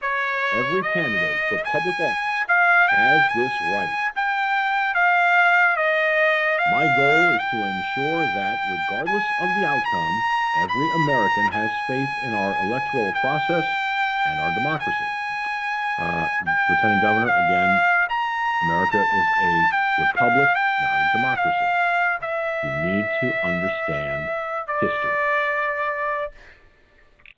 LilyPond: \new Staff \with { instrumentName = "trumpet" } { \time 4/4 \tempo 4 = 73 cis''4 dis''4 gis''4 f''8 g''8 | gis''4 g''4 f''4 dis''4 | f''4 g''2 gis''4 | ais''4 b''8 ais''8 gis''2 |
g''2 gis''2 | g''4 f''4 ais''4 a''4 | g''8 f''8 g''4 f''4 e''4~ | e''2 d''2 | }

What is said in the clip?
Every candidate for public office has this right. My goal is to ensure that, regardless of the outcome, every American has faith in our electoral process and our democracy. Uh, Lieutenant Governor, again, America is a republic, not a democracy. You need to understand history.